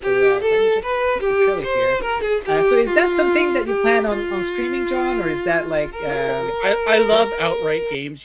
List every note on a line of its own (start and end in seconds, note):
0.02 0.41 G4
0.41 0.82 A4
0.82 1.20 B4
1.20 1.61 G4
1.64 2.01 C5
2.01 2.21 A#4
2.21 2.41 G#4
2.45 2.86 G4
2.86 3.65 F4
3.65 4.06 G4
4.10 5.91 F4
5.91 7.95 A#4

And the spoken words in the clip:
So uh, let me just put the trailer here. Uh, so is that something that you plan on on streaming, John, or is that like? Um... I I love outright games.